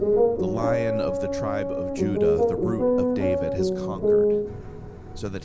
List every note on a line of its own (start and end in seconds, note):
0.00 0.16 G#3
0.16 0.36 A#3
0.38 0.58 F#3
0.59 1.97 C#4
1.97 2.15 F#3
2.15 2.35 G#3
2.38 2.58 A#3
2.59 2.79 F#3
2.79 3.19 B3
3.19 3.56 C#4
3.56 3.96 F#3
4.01 4.41 G#3